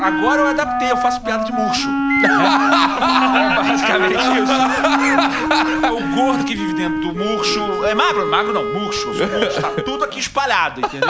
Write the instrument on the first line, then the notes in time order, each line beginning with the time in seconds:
clarinet
0.00 D#4
0.61 B3
1.21 A3
1.49 B3
1.77 C#4
2.98 C4
3.55 C#4
3.87 F#4
4.17 C4
4.75 C#4
5.35 D#4
5.95 C#4
6.53 D#4
7.13 G#4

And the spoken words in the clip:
Agora eu adaptei, eu faço piada de murcho. é basicamente isso. É o gordo que vive dentro do murcho. É magro? Magro não, murcho. Murcho, tá tudo aqui espalhado, entendeu?